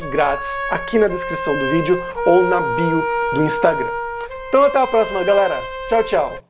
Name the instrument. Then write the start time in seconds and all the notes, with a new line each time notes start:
oboe
0.00 C#5
1.08 C5
2.15 A#4
4.29 C5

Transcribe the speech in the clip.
grátis aqui na descrição do vídeo ou na bio do Instagram. Então até a próxima, galera. Tchau, tchau.